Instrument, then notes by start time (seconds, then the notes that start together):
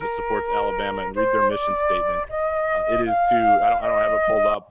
flute
0.00 A#4
1.15 C5
1.50 D5
2.29 D#5
3.05 F5
3.81 D#5